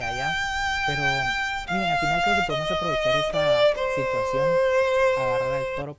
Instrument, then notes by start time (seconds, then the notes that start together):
violin
0.00 G5
1.67 F5
2.48 D#5
3.33 D5
3.75 C5